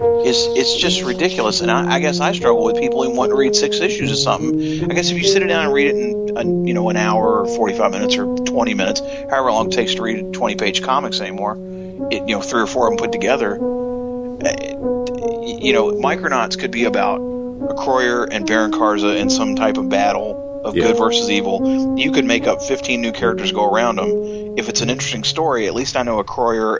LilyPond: \new Staff \with { instrumentName = "tuba" } { \time 4/4 \tempo 4 = 75 ais4 fis4 f4 ais4 | gis4 cis8 dis8 f8 g8 gis4 | f4 ais4 b4 cis'4 | fis2. cis'4 |
ais4 b4 cis'8 b8 ais8 gis8 | fis4 b4 cis'4 dis'4 | c'4 cis'4 ais4 c'4 | cis'4 fis4 gis4 cis4 | }